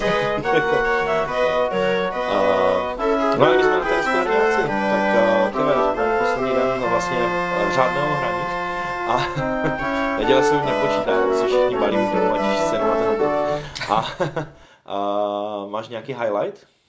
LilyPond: <<
  \new Staff \with { instrumentName = "clarinet" } { \time 4/4 \tempo 4 = 141 dis''4 fis''4. e''8 dis''4 | cis''4 dis''2 e''4 | fis''4 g''4 fis''4 g''4~ | g''4 e''4 f''4 e''4 |
a''1~ | a''2 g''2 | fis''4 e''4 fis''8 e''8 d''8 cis''8 | b'4 e''2 d''4 | }
  \new Staff \with { instrumentName = "viola" } { \time 4/4 b'4 cis''8 b'8 cis''4 b'4 | ais'4 b'2 a'8 gis'8 | fis'4 b'8 e''8 c''4 b'4~ | b'4 g'4 c''2~ |
c''1~ | c''2. cis''4 | a'4 b'4 fis'2 | b'8 a'8 b'4 a'2 | }
  \new Staff \with { instrumentName = "trombone" } { \time 4/4 gis'4 fis'2.~ | fis'2. e'4 | b'8 a'8 gis'8 e'8 a'4 d'4~ | d'4 c'8 d'8 a'4 g'4 |
f'1~ | f'2 dis'4 e'4 | d'2 cis'4 b8 cis'8 | d'2 cis'4 fis'4 | }
  \new Staff \with { instrumentName = "bassoon" } { \time 4/4 gis4 ais2 b4 | fis4 b2 cis'4 | dis'4 e'8 c'8 a4 g4~ | g4 c'8 b8 a8 b8 c'4 |
f1~ | f4 f'4 c'4 cis'4 | d'4 gis4 ais4 b8 a8 | g8 fis8 g8 e8 a4 d4 | }
>>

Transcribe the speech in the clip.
Takový jako, no. A, No a když jsme na té deskoherní akci, tak uh, Keve, máme poslední den vlastně uh, řádného hraní a neděle se už nepočítá, tam se všichni balí už domů a těší se jenom na ten oběd. A uh, máš nějaký highlight